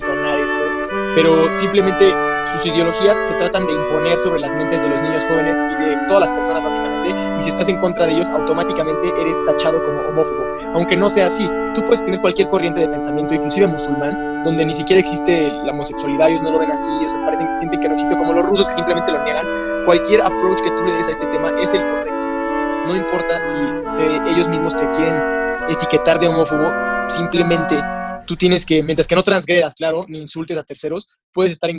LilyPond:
<<
  \new Staff \with { instrumentName = "flute" } { \time 4/4 \tempo 4 = 68 d''4. e''8 fis''4 e''4 | d''4 e''4 fis''2 | e''4. d''2~ d''8 | e''2 fis''2~ |
fis''2 a''4. g''8 | fis''4 e''4 d''4 cis''4 | d''4 cis''4 b'4 a'4 | e''4 d''2 cis''4 | }
  \new Staff \with { instrumentName = "oboe" } { \time 4/4 a'4 b'8 cis''8 d''4 cis''4 | b'4 a'2 b'4~ | b'4 a'2.~ | a'1~ |
a'1~ | a'4 b'2 a'4~ | a'8 gis'8 a'4 gis'4 e'4 | fis'2 f'4 fis'4 | }
  \new Staff \with { instrumentName = "clarinet" } { \time 4/4 fis'4 g'4 a'4. g'8 | fis'4 e'4 d'2~ | d'4 cis'4 fis'2 | cis'2 d'2~ |
d'2 e'8 d'8 e'4 | d'4 b4 e'2 | d'4 e'4. d'8 cis'4~ | cis'4 b8 ais8 gis4 ais4 | }
  \new Staff \with { instrumentName = "bassoon" } { \time 4/4 d'4 g4 d4 a4 | b4 cis'4 d'8 cis'8 b8 a8 | g4 a4 d2 | a2 d2~ |
d4 d'4 cis'2 | d'4 gis2 a4 | b4 cis'8 d'8 e'8 e8 a4 | ais4 b4 b,4 fis4 | }
>>